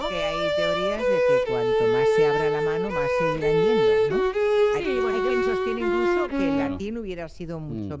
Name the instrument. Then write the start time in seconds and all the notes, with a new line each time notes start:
violin
0.00 D5
0.99 B4
1.45 A4
2.89 B4
3.40 A4
4.10 F#4
4.33 G#4
4.84 F#4
5.80 F4
6.30 C#4